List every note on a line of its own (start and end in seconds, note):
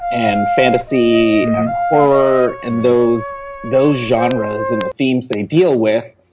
0.00 0.82 F5
0.87 1.66 D#5
1.66 2.07 F5
2.10 2.47 D#5
2.47 4.11 C#5
4.16 4.92 C5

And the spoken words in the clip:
and fantasy mm-hmm. and horror and those those genres and the themes they deal with